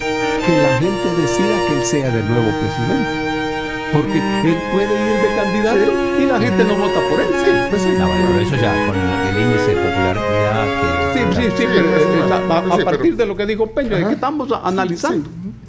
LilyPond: <<
  \new Staff \with { instrumentName = "violin" } { \time 4/4 \tempo 4 = 148 g''4 a''4 ais''2~ | ais''4 g''2.~ | g''2 ais''4 gis''4~ | gis''1 |
ais''2 gis''4 ais''4~ | ais''4 gis''4 fis''2 | f''4 dis''4 f''2 | cis''1 | }
  \new Staff \with { instrumentName = "violin" } { \time 4/4 ais'4 c''4 d''2~ | d''4 ais'2.~ | ais'2. c''4~ | c''2 cis''2~ |
cis''1~ | cis''4 b'4 ais'4 gis'4~ | gis'8 ais'8 c''4 cis''4. b'8 | ais'1 | }
  \new Staff \with { instrumentName = "viola" } { \time 4/4 dis'2 f'2~ | f'4 dis'2.~ | dis'1~ | dis'2 f'2 |
fis'2 f'4 fis'4 | f'4 dis'4 cis'4 dis'4 | f'8 fis'8 gis'2. | fis'1 | }
  \new Staff \with { instrumentName = "cello" } { \time 4/4 dis'8 d'8 c'4 ais2~ | ais4 dis2.~ | dis4 dis'4 g4 gis4~ | gis2 cis'2 |
fis8 gis8 ais8 b8 cis'4 fis4~ | fis4 gis4 ais4 b4 | cis'4 gis4 cis'4 cis4 | fis1 | }
>>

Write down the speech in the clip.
que la gente decida que él sea de nuevo presidente. Porque él puede ir de candidato y la gente no vota por él. Sí, pues sí. No, bueno, Bueno. pero eso ya, con el, el índice de popularidad que... Sí, que sí, está- sí, Sí, pero pues, eh, bueno, está- a, pues a sí, pero- partir de lo que dijo Peña, es que estamos analizando.